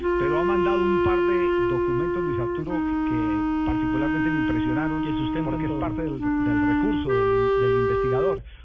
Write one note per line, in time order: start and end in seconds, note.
0.00 2.65 F4
2.66 6.18 D#4
6.18 7.05 D4
7.05 8.38 G4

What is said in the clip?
pero ha mandado un par de documentos Luis Arturo que, que particularmente me impresionaron Que porque todo. es parte del, del recurso del investigador.